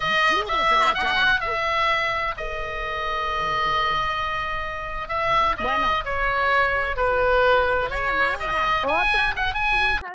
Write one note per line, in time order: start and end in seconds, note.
0.00 0.44 D#5
0.48 0.94 E5
0.94 1.40 F#5
1.40 2.35 E5
2.37 5.08 D#5
5.08 5.55 E5
5.57 6.04 D#5
6.05 6.96 C#5
6.96 7.90 B4
7.90 8.37 C#5
8.39 8.87 D#5
8.87 9.34 G#5
9.36 9.54 F#5
9.54 10.01 G#5